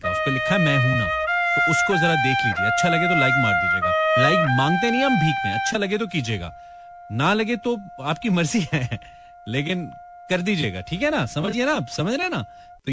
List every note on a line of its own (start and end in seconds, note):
0.03 1.26 D#5
1.26 1.90 F5
1.91 2.55 G5
2.56 3.82 F5
3.82 4.45 D#5
4.47 5.74 G5
5.74 12.76 F5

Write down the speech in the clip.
का। उस पर लिखा है, मैं हूँ ना। तो उसको जरा देख लीजिए। अच्छा लगे तो लाइक मार दीजिएगा। लाइक मांगते नहीं हम भीख में। अच्छा लगे तो कीजिएगा। ना लगे तो आपकी मर्ज़ी है। लेकिन कर दीजिएगा। ठीक है ना? समझिए ना आप? समझ रहे ना? तो